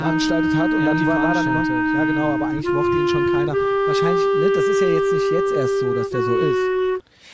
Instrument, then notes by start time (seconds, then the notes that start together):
clarinet
0.00 D#4
2.62 F4
3.50 G4
6.10 F#4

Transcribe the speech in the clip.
hat- veranstaltet hat und er hat dann die war, war dann immer. Ja, genau, aber eigentlich mochte ihn schon keiner. Wahrscheinlich, ne, das ist ja jetzt nicht jetzt erst so, dass der so ist.